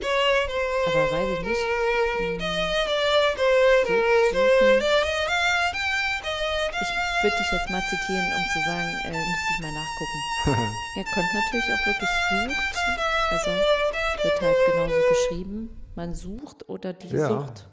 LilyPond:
\new Staff \with { instrumentName = "violin" } { \time 4/4 \tempo 4 = 125 cis''4 c''2 ais'4~ | ais'4 dis''4 d''4 c''4 | ais'4 c''4 d''8 dis''8 f''4 | g''4 dis''4 f''2 |
g''2. a''4 | ais''2. a''4 | g''4 f''4 g''8 f''8 e''4 | d''4 e''8 d''8 c''4 b'4 | }